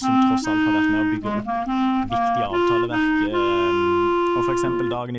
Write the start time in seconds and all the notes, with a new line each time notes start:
0.01 C4
0.41 D#4
1.21 G#3
1.45 A#3
1.66 C4
2.07 A#3
2.50 F4
2.88 D#4
3.30 F4